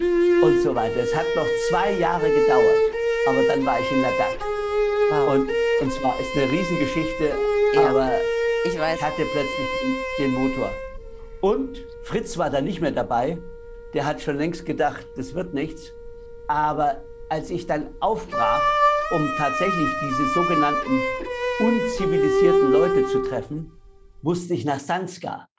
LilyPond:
\new Staff \with { instrumentName = "viola" } { \time 4/4 \tempo 4 = 82 f'4 ais'2 a'4 | ais'4 c''4 gis'4. ais'8 | c''2 gis'4 ais'4 | c''2. ais'4~ |
ais'1~ | ais'1~ | ais'4 d''4 dis''4. d''8~ | d''8 c''8 b'4 g'2 | }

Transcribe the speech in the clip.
und so weiter. Es hat noch zwei Jahre gedauert, aber dann war ich in Ladakh. Wow. Und, und zwar ist eine Riesengeschichte, ja, aber ich, weiß. ich hatte plötzlich den Motor. Und Fritz war da nicht mehr dabei. Der hat schon längst gedacht, das wird nichts. Aber als ich dann aufbrach, um tatsächlich diese sogenannten unzivilisierten Leute zu treffen, musste ich nach Sanska.